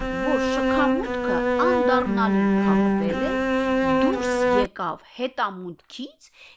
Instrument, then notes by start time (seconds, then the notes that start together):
cello
0.00 C4
1.04 B3
2.05 G3
3.12 C4
4.14 B3